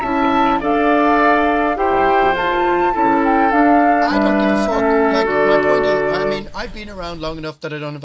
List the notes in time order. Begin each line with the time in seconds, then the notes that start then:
0.00 C#4 E4 E5 A5
0.60 D4 A4 D5 F5
1.75 E4 G4 C5 G5
2.34 F4 A5
2.92 C#4 E4 A4
3.24 G5
3.51 D4 F5
4.10 G3 B4 E5
4.68 A3 C#4 A4
5.23 D3 F#4 D5